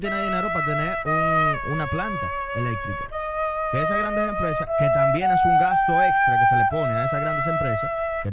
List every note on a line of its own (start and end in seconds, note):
0.04 1.05 E5
1.05 1.53 D#5
1.53 3.08 C#5
3.10 4.66 D#5
4.66 5.17 E5
5.18 5.69 F#5
5.69 6.70 G5
6.70 8.25 E5